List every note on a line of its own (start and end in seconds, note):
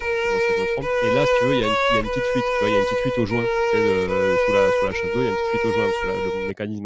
0.00 0.80 A#4
0.81 1.61 B4
1.61 2.02 C#5
2.04 3.26 B4
3.29 4.08 A#4
4.08 4.89 B4
4.90 6.51 A#4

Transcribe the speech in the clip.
Dis-moi si je me trompe. Et là, si tu veux, il y a une, y a une petite fuite, tu vois, il y a une petite fuite au joint, tu sais, de, sous la sous la chasse d'eau, il y a une petite fuite au joint parce que le mécanisme